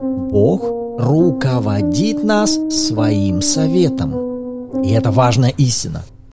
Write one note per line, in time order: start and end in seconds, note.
0.00 0.59 C4
0.59 1.18 A#3
1.19 1.78 C4
1.78 2.36 D4
2.36 2.95 D#4
2.96 3.53 D4
3.53 4.10 C4
4.10 4.69 B3
4.72 5.31 C4